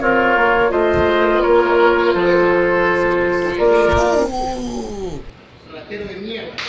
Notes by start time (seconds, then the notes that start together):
0.00 C4 F4 A#4 C#5
0.36 A#3
0.69 A3 F4 C5 D#5
1.42 A#3 A#4 C#5
2.14 F3 A4 C5
3.57 A#3 A#4 D5